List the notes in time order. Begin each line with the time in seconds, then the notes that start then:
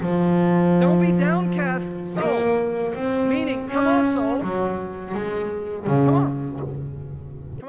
0.00 F3
2.21 A#3
2.94 C4
3.68 C#4
4.41 F#3
5.14 G#3
5.86 C#3